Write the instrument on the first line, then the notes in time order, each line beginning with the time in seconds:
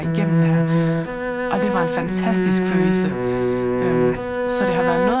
cello
0.03 E3
1.04 B3
2.06 F#3
3.11 B2
4.15 B3